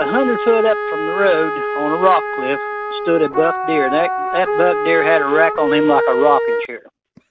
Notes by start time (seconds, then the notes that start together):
0.00 G#4
3.33 F#4
4.44 G#4
5.56 A#4